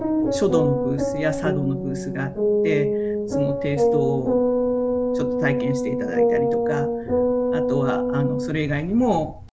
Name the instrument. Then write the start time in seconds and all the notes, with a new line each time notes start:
tuba
0.00 D#4
0.25 C#4
0.50 B3
0.97 C#4
1.43 F#3
2.35 G#3
3.30 C#4
3.76 A#3
4.25 B3
6.12 A#3
7.08 B3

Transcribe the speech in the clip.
書道のブースや茶道のブースがあって、そのテイストをちょっと体験していただいたりとか、あとは、あの、それ以外にも